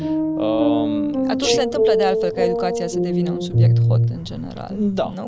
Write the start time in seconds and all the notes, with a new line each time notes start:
0.00 D#4
0.57 D4
1.13 C4
1.44 A#3
1.74 A3
2.36 A#3
2.92 F3
3.52 A#2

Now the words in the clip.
Um, Atunci și... se întâmplă de altfel ca educația să devină un subiect hot în general. Da, nu?